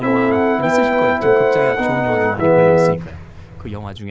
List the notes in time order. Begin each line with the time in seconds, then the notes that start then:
0.00 C4 E4 A4 E5
0.31 F#5
0.59 B3 B4 G5
1.19 A3 C5 F#5
1.77 B3 D#4 B4
2.06 A4
2.37 E3 B3 G#4 E5